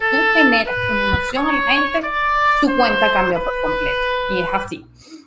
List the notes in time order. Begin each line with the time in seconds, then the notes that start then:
0.00 A4
0.65 B4
1.35 C#5
2.02 D5
2.66 C5
3.34 B4